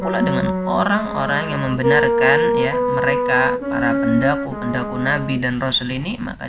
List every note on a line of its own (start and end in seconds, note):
0.00 0.89 F#3
0.89 1.78 G#3
1.82 2.69 A#3
2.69 3.58 B3
3.59 4.49 C#4
4.50 5.39 G#3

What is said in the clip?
pula dengan orang-orang yang membenarkan ya mereka para pendaku pendaku nabi dan rasul ini maka